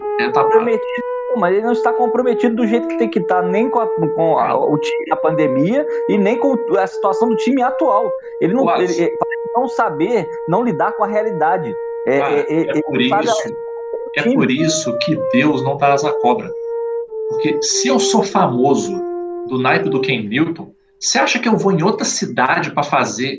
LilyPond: \new Staff \with { instrumentName = "horn" } { \time 4/4 \tempo 4 = 95 gis'8 a'8 b'4. a'4 gis'8 | e'4 a'2 ais'4 | c''4 ais'2 a'4 | c''4 ais'2.~ |
ais'1~ | ais'2. dis''8 d''8 | c''8 ais'8 a'4 ais'4 a'4 | g'4 f'2 g'4 | }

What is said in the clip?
É tapado. Mas ele não está comprometido do jeito que tem que estar, nem com, a, com a, o time na pandemia e nem com a situação do time atual. Ele não, ele, ele, não saber, não lidar com a realidade. É, ah, é, é, é por isso, é por isso que Deus não traz a cobra. Porque se eu sou famoso do naipe do Ken Newton, você acha que eu vou em outra cidade para fazer